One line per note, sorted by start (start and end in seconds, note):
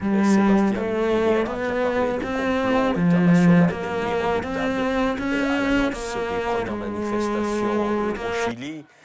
0.00 0.74 G3
0.76 1.46 A3
1.46 2.20 B3
2.23 2.95 C4
2.95 3.69 F3
3.70 4.43 A#3
4.43 5.17 C4
5.18 5.92 C#4
5.92 6.66 A#3
6.67 8.15 G#3
8.15 8.52 A#3